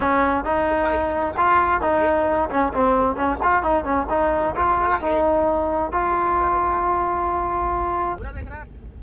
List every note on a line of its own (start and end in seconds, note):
0.00 0.44 C#4
0.44 1.35 D#4
1.37 1.81 F4
1.81 2.49 D#4
2.50 2.73 C#4
2.73 3.15 C4
3.15 3.38 C#4
3.42 3.63 F4
3.63 3.84 D#4
3.84 4.07 C#4
4.09 4.55 D#4
4.55 5.01 F4
5.01 5.92 D#4
5.92 8.18 F4